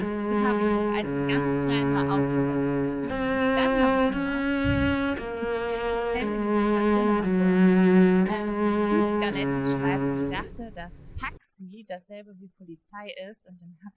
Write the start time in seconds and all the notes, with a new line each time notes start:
0.00 G#3
1.03 C#3
3.09 C4
4.12 C#4
5.17 A#3
6.20 G#3
7.22 F#3
8.28 G#3
9.31 C#3